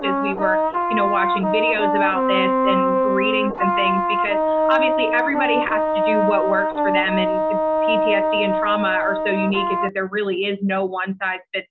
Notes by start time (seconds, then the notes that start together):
0.00 C#4
0.38 D#4
0.73 F4
1.41 D#4
1.78 D4
2.12 C4
3.58 F4
4.28 D#4
5.32 D4
5.69 D#4
6.74 D4
7.06 D#4
9.54 F4